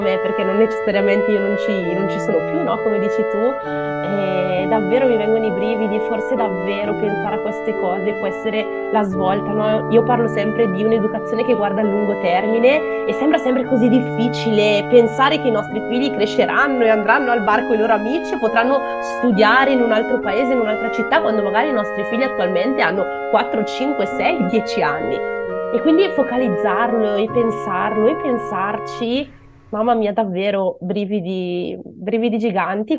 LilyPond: <<
  \new Staff \with { instrumentName = "trumpet" } { \time 4/4 \tempo 4 = 66 e''1 | fis''2. e''8 fis''16 g''16 | e''2 d''2~ | d''4 e''2 fis''4~ |
fis''2~ fis''16 f''8 fis''8 gis''8.~ | gis''4~ gis''16 fis''4 f''4 dis''8.~ | dis''4~ dis''16 f''2~ f''8. | dis''2 cis''2 | }
  \new Staff \with { instrumentName = "horn" } { \time 4/4 cis''4 b'8 cis''8 d''4 cis''4 | d''4 a'4 b'4. g'8 | a'4. g'8 fis'2 | a'4 b'4 a'2~ |
a'4~ a'16 gis'2~ gis'8.~ | gis'16 cis''4 gis'4. ais'8 c''8.~ | c''4~ c''16 cis''2~ cis''8.~ | cis''4 c''4 gis'2 | }
  \new Staff \with { instrumentName = "trombone" } { \time 4/4 a'4 b'4 a'8 gis'8 a'4~ | a'4 d'2.~ | d'4 cis'4 a2 | d'2 cis'4 d'4~ |
d'4~ d'16 dis'4 cis'4 dis'8.~ | dis'16 f'4 dis'4 f'8 g'8 gis'8.~ | gis'2. ais'4~ | ais'4 gis'8 fis'8 f'2 | }
  \new Staff \with { instrumentName = "tuba" } { \time 4/4 a4 gis4 e4 a4 | d4 d'8 cis'8 b8 a8 g8 e8 | a8 g8 a4 d2 | fis4 g4 a4 d4~ |
d4~ d16 c'4 cis'4 c'8.~ | c'16 ais4 c'4 cis'4 gis8.~ | gis4~ gis16 cis'4~ cis'16 c'8 ais8 gis8 | fis4 gis4 cis2 | }
>>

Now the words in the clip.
me, perché non necessariamente io non ci, non ci sono più, no? Come dici tu, e davvero mi vengono i brividi e forse davvero pensare a queste cose può essere la svolta, no? Io parlo sempre di un'educazione che guarda a lungo termine e sembra sempre così difficile pensare che i nostri figli cresceranno e andranno al bar con i loro amici e potranno studiare in un altro paese, in un'altra città, quando magari i nostri figli attualmente hanno 4, 5, 6, 10 anni. E quindi focalizzarlo e pensarlo e pensarci, mamma mia, davvero brividi, brividi giganti.